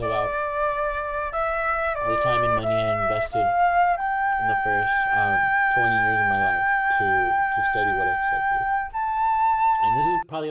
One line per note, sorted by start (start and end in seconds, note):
0.01 1.32 D5
1.32 1.94 E5
1.94 2.60 D5
2.62 3.28 E5
3.31 3.96 F5
3.96 8.91 G5
8.93 10.23 A5